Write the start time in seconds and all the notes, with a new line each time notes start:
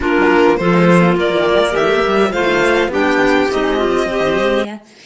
0.00 A#3 D4 F4 A#4
0.56 F3 F4 A4 C5
1.16 A#3 A#4 D5
1.71 A3 G4 E5
2.05 G3
2.31 A3 F4 C5 F5
2.88 B3 D4 G4 G5
3.50 C4 D#4 D#5
3.76 F4
4.07 G4 C5